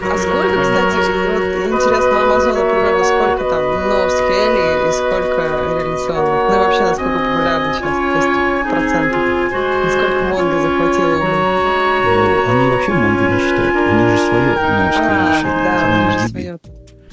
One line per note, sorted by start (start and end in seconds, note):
0.00 1.70 F#3
0.00 7.79 F#4
0.00 1.69 A#4
0.00 1.71 C#5
1.70 2.54 B3
1.70 2.54 B4
1.70 2.52 D#5
2.52 3.38 A#3
2.52 3.36 C#5
2.52 2.94 E5
2.97 3.38 F#5
3.36 6.15 B3
3.36 6.11 B4
3.36 6.12 D#5
6.12 6.97 A#3
6.12 6.97 C#5
6.12 6.96 F#5
6.96 7.81 C4
6.96 7.81 D#5
6.96 11.19 G#5
7.80 8.65 C#4
7.80 8.62 F4
7.80 8.65 C#5
8.62 9.49 C4
8.62 9.05 D#4
8.62 9.49 G#4
9.11 9.51 F4
9.50 10.36 G#3
9.50 10.36 F#4
9.50 10.34 C5
10.34 11.20 C#4
10.34 11.21 F4
10.34 13.30 C#5
11.19 11.62 F#3
11.19 12.87 F#4
11.19 12.87 A#5
11.62 12.03 G#3
12.03 12.44 A#3
12.44 12.86 B3
12.87 13.72 C#4
12.87 14.56 F4
12.87 14.56 G#5
13.30 13.72 B4
13.72 14.57 D4
13.72 15.43 A#4
14.56 16.27 D#4
14.56 15.42 D#4
14.56 15.40 G5
15.42 16.27 G#3
15.42 16.27 C5
15.42 16.27 G#5